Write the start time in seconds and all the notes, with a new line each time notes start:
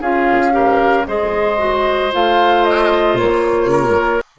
0.00 C#4 F4 G#4 F5
0.51 G4 A#4
1.07 G#3 G#4 C5 D#5
1.57 F#4
2.12 A3 F4 F5
2.64 D#5
3.18 A#3 C#5
3.71 A#4